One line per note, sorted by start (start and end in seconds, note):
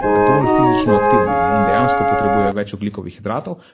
0.00 0.42 G#3
0.00 0.40 D#4
0.00 0.43 C5
0.00 0.40 G#5
0.40 0.84 D#4
0.40 0.82 F#4
0.40 0.64 D#5
0.40 0.82 A#5
0.64 0.85 C#5
0.84 1.26 G#3
0.84 2.52 G#4
0.84 1.25 C5
0.84 1.26 G#5
1.25 2.52 C#4
1.25 2.51 C#5
1.25 2.52 F5